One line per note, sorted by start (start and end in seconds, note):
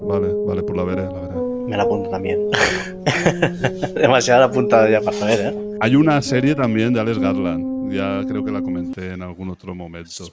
0.00 0.90 G#3
0.90 1.33 C#4
1.33 1.77 B3
1.80 2.23 A#3
2.23 2.67 G#3
2.68 3.13 F#3
3.13 3.58 F3
3.59 4.48 F#3
4.48 6.25 G#3
6.25 7.15 C#4
7.15 8.93 C4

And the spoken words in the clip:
Vale, vale, pues la veré, la veré. Me la apunto también. Demasiado apuntado ya para ver, ¿eh? Hay una serie también de Alex Garland. Ya creo que la comenté en algún otro momento.